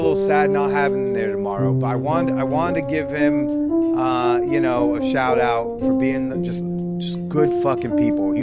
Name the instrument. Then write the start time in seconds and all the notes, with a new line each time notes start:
tuba
0.00 G3
1.57 C3
2.11 C4
2.66 C#4
3.17 D4
3.68 E4
4.21 F4
4.47 E4
4.75 D4
4.97 C4
5.27 A#3
5.80 C4
6.32 F3
7.36 F4
7.89 D4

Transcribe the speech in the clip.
little sad not having him there tomorrow. But I wanted I wanted to give him uh, you know a shout out for being just just good fucking people. He